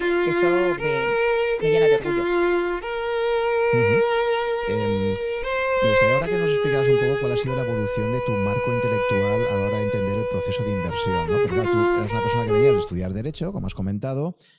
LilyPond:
\new Staff \with { instrumentName = "violin" } { \time 4/4 \tempo 4 = 149 f'2 ais'2 | a'4 f'2 ais'4~ | ais'1~ | ais'4. c''2 gis'8~ |
gis'2~ gis'8 b'4.~ | b'1~ | b'2. ais'4 | gis'8 fis'8 f'4 ais'4 gis'4 | }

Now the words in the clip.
eso me, llena de orgullo. Em, me gustaría ahora que nos explicaras un poco cuál ha sido la evolución de tu marco intelectual a la hora de entender el proceso de inversión, ¿no? Porque claro, tú eras una persona que venías de estudiar Derecho, como has comentado,